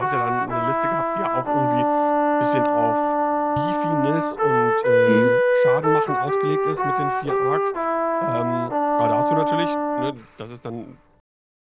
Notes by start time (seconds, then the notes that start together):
0.00 F#4
0.50 E4
1.45 D4
4.38 A4
4.83 B4
5.82 A4
6.07 F#4
6.27 G4
6.76 F#4
7.28 G4
7.74 E4
8.70 D4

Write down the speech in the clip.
hast ja dann eine Liste gehabt, die ja auch irgendwie ein bisschen auf Beefiness und äh, mhm. Schaden machen ausgelegt ist mit den vier Arcs. Ähm, aber da hast du natürlich, ne, das ist dann